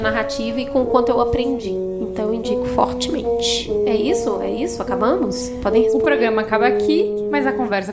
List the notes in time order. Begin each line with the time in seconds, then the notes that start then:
0.01 C#4
0.84 A#3
1.63 F#3
2.43 B3
3.22 A#3
3.67 G#3
4.07 A#3
4.85 B3
5.68 A3
6.50 G#3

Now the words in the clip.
narrativa e com o quanto eu aprendi. Então eu indico fortemente. É isso? É isso? Acabamos? Podem O responder. programa acaba aqui, mas a conversa